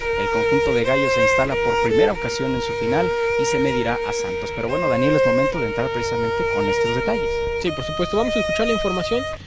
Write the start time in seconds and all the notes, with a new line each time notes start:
0.00 A#4
0.84 C5
1.50 A#4
1.89 A4
2.14 A#4
4.68 C5
5.52 A#4
7.66 D#5